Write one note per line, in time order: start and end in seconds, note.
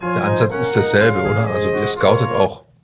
0.00 0.48 F3
0.00 0.22 F4
0.00 0.25 C#5
0.00 0.49 G#5
0.22 0.47 D#4
0.22 0.49 C5
0.48 0.98 A#3
0.48 0.75 C#4
0.48 0.99 A#4
0.48 0.99 F#5
0.76 0.99 D#4
0.99 1.47 C#4
0.99 1.24 F4
0.99 1.24 G#4
0.99 1.46 F5
1.24 1.73 G#4
1.24 1.47 C#5
1.46 1.97 G#3
1.46 1.97 C5
1.46 1.95 D#5
1.73 1.96 F#4
1.96 2.46 A#3
1.96 2.45 F4
1.96 2.46 A#4
1.96 2.46 C#5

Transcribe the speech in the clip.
Der Ansatz ist derselbe, oder? Also ihr scoutet auch